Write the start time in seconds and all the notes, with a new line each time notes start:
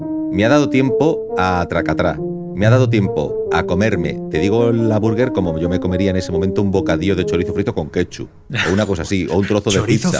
0.00 D#4
0.43 D4
0.86 A3
1.29 A#3
1.72 D#3
2.17 F3
2.61 A#2
3.04 A#3
3.27 A3
3.45 G3
3.92 F3
4.33 A#3
4.57 C4
4.77 D4
5.03 A#3
5.20 D#4
5.43 C#4
5.62 C4
5.87 C#4
6.30 G3
6.75 D#3
7.20 G#3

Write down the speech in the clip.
Me ha dado tiempo a tracatrá. Me ha dado tiempo a comerme, te digo la burger como yo me comería en ese momento un bocadillo de chorizo frito con ketchup, o una cosa así, o un trozo de Chorizo pizza.